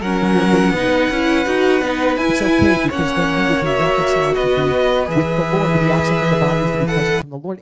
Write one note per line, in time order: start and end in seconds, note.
0.00 0.70 F#3
0.00 0.76 C#4
0.00 0.72 A#4
0.00 2.16 F#5
0.70 1.07 B3
0.70 1.12 D#4
0.70 2.88 B4
1.10 1.46 C#4
1.10 1.45 E4
1.45 1.81 D#4
1.45 1.81 F#4
1.81 2.16 B3
1.81 2.19 D#4
2.16 2.89 E4
2.16 2.92 E4
2.16 2.88 G#5
2.88 4.35 A#3
2.88 3.63 C#4
2.88 4.33 C#5
2.88 3.64 F#5
3.63 5.05 F#4
3.63 4.34 E5
4.34 5.07 B3
4.34 7.22 B4
4.34 5.06 D#5
5.05 7.22 E3
5.05 6.86 G#4
5.05 6.87 E5
6.87 7.22 A4
6.87 7.22 F#5